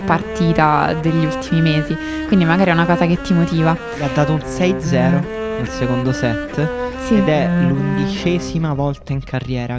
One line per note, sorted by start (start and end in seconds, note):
0.00 0.21 G3
0.21 0.63 A3
0.65 1.04 A#3
1.04 1.46 C4
1.47 1.89 D4
1.89 2.31 D#4
2.31 2.69 C#4
2.69 3.11 C4
3.16 3.57 C#4
3.57 3.76 C4
3.76 3.97 A#3
3.99 4.40 C4
4.40 4.82 C3
4.85 5.23 F3
5.23 5.65 A3
5.66 6.06 C4
6.06 6.48 D4
6.51 6.93 B3
6.93 7.34 C4
7.34 7.74 F3
7.74 8.16 G3
8.17 8.59 C3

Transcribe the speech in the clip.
partita degli ultimi mesi, quindi magari è una cosa che ti motiva. Gli ha dato un 6-0 nel secondo set Sì. ed è l'undicesima volta in carriera